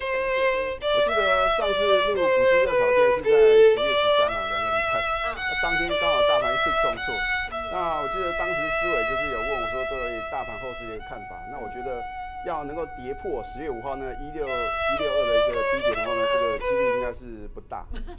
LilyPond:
\new Staff \with { instrumentName = "violin" } { \time 4/4 \tempo 4 = 112 c''4. d''8 e''4 d''4 | c''4 b'4 a'4 d''4 | e''2 fis''4 d''4 | e''4 fis''4 e''2~ |
e''1~ | e''8 fis''2.~ fis''8~ | fis''2. e''4 | d''4 cis''8 d''16 e''16 cis''4 b'4 | }